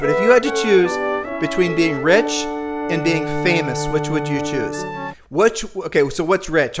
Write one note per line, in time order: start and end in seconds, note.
0.00 0.40 G#3
0.00 0.42 B3
0.00 0.41 B4
0.00 0.42 E5
0.40 0.81 A3
0.40 0.83 C#4
0.40 0.85 A4
0.40 0.84 F#5
0.81 1.22 B3
0.81 1.24 D4
0.81 1.26 G4
0.81 1.24 D5
1.23 1.64 C#4
1.23 2.06 C#4
1.23 1.63 E4
1.23 2.06 E5
1.63 2.06 A3
1.63 5.13 A4
2.07 4.93 D4
2.07 2.88 D4
2.07 4.72 F#5
2.88 4.32 D3
4.35 4.76 D4
4.72 5.14 F#3
4.72 5.13 A5
4.93 5.14 C#4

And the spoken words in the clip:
But if you had to choose between being rich and being famous, which would you choose? Which okay, so what's rich?